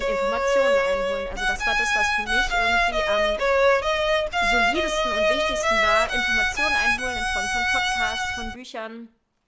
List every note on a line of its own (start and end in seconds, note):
0.00 1.35 C#5
1.35 1.58 F#5
1.59 2.26 G#5
2.26 2.48 F#5
2.50 2.92 F5
2.92 3.37 D#5
3.39 3.82 C#5
3.82 4.27 D#5
4.32 4.74 F5
4.74 5.62 D#5
5.62 6.07 E5
6.08 6.54 F#5
6.56 6.98 G#5
6.98 8.55 F#5